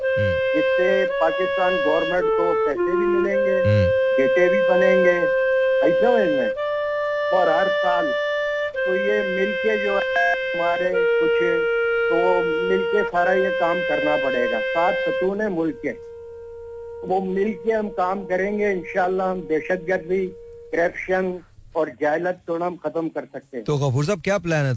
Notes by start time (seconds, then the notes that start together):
0.00 C5
1.09 C#5
2.18 A4
2.74 F4
3.28 C5
6.55 D5
8.74 C5
10.91 A#4
13.13 C5
15.28 A#4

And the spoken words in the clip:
हम्म, जिससे पाकिस्तान गवर्नमेंट को पैसे भी मिलेंगे हम्म, डेटे भी बनेंगे। ऐसा समझ में और हर साल। तो ये मिलके जो है हमारे कुछ तो वो मिलके सारा ये काम करना पड़ेगा। सात सतून है मुल्क के। वो मिलके हम काम करेंगे इनशाला हम दहशत गर्दी करप्शन और जायलत तो हम खत्म कर सकते हैं। तो गफूर साहब क्या प्लान है?